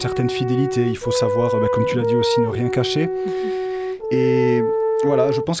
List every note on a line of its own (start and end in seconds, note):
0.00 0.99 F#4
1.01 1.99 B4
1.99 2.49 A#4
2.49 3.99 F#4
3.99 5.49 A4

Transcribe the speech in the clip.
certaine fidélité. Il faut savoir, bah, comme tu l'as dit aussi, ne rien cacher. Mm-hmm. Et voilà, je pense